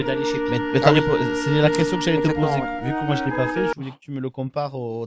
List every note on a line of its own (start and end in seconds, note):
0.00 2.81 A#3
0.00 2.82 D4
0.00 3.28 A#4
0.00 2.35 A#4
2.35 2.81 F5
2.81 3.04 D#4
2.81 3.73 D#4
2.81 3.28 F#5
3.06 3.29 C#4
3.28 3.52 B3
3.28 3.52 G#4
3.28 3.73 G#5
3.53 3.73 A#3
3.53 3.73 A#4